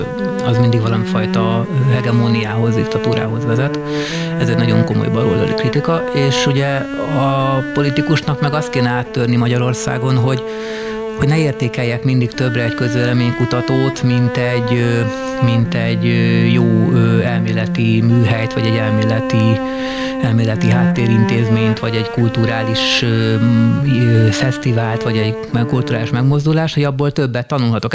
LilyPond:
\new Staff \with { instrumentName = "cello" } { \time 4/4 \tempo 4 = 73 b4 fis4 gis4 a4 | d4 e4 a4 b4 | cis'4 d'4 b4 a4~ | a2. d'4 |
e'4 b4 c'4 f4~ | f2 c'2~ | c'4 f8 g8 a8 ais8 c'4 | cis'4 d'4 a4 d4 | }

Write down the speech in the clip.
az mindig valami fajta hegemóniához, diktatúrához vezet. Ez egy nagyon komoly baloldali kritika, és ugye a politikusnak meg azt kéne áttörni Magyarországon, hogy hogy ne értékeljek mindig többre egy közvéleménykutatót, mint egy, mint egy jó elméleti műhelyt, vagy egy elméleti, elméleti háttérintézményt, vagy egy kulturális fesztivált, vagy egy kulturális megmozdulást, hogy abból többet tanulhatok.